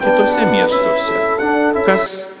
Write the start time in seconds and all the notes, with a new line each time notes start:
0.00 B3 D4 B4 G5
0.32 F#5
0.70 C#4 E4 E5
1.05 A4
1.38 D4 F#5
1.73 C#4 E4 E5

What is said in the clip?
kitose miestuose. Kas